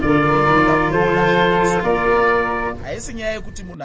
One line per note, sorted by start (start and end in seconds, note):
0.00 0.46 D3
0.00 2.73 F4
0.00 0.93 A#4
0.00 0.91 D5
0.46 0.91 D#3
0.91 1.83 F3
0.91 1.83 A4
0.91 1.82 C5
1.83 2.73 A#3
1.83 2.74 A#4
1.83 2.74 D5